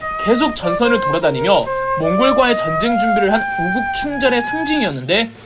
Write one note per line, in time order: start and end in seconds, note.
0.00 0.59 D#5
0.61 0.81 D5
0.83 1.21 C5
1.21 1.62 A#4
1.65 2.02 C5
2.02 2.43 D5
2.45 2.85 D#5
2.85 3.26 F5
3.26 4.08 G5
4.08 4.90 G#5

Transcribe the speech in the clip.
계속 전선을 돌아다니며 몽골과의 전쟁 준비를 한 우국 충전의 상징이었는데